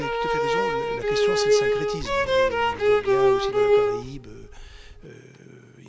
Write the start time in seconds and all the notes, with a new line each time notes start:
0.00 A#4
1.00 G#4
2.05 C#5
2.26 C5
2.50 A#4
2.79 G#4
3.04 G4
3.52 G#4